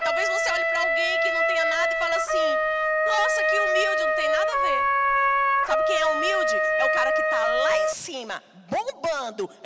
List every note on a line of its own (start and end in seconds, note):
0.00 2.26 E5
2.27 4.52 D#5
4.52 5.65 C#5
5.68 7.93 D#5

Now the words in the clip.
Talvez você olhe para alguém que não tenha nada e fale assim: "Nossa, que humilde", não tem nada a ver. Sabe quem é humilde? É o cara que está lá em cima, bombando,